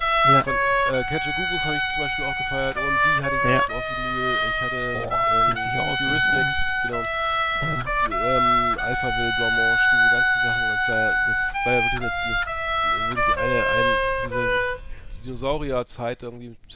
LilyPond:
\new Staff \with { instrumentName = "oboe" } { \time 4/4 \tempo 4 = 130 e''4 cis''4 fis''2~ | fis''2 d''4 cis''4 | dis''2. e''4 | fis''2. e''4~ |
e''4 d''8 e''4. fis''4~ | fis''1~ | fis''4 g''4 f''4 e''4~ | e''8 d''8 c''2 b'4 | }